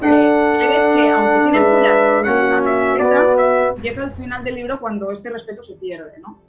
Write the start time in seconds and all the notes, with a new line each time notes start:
0.00 D4 A4 F#5
1.51 G#3 B4 E5
2.23 A#3 C#4 F#4 F#5
2.65 E5
2.98 B3 D5
3.37 E5